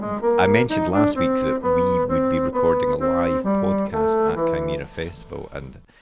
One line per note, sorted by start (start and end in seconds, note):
0.00 0.21 G#3
0.21 0.66 A#3
0.69 0.92 D#4
0.92 1.14 D4
1.14 1.60 C4
1.62 2.07 B3
2.07 2.51 C4
2.51 2.97 B3
2.99 3.43 C4
3.43 3.89 G3
3.91 4.34 A3
4.34 4.80 E3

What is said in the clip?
I mentioned last week that we would be recording a live podcast at Cymera Festival, and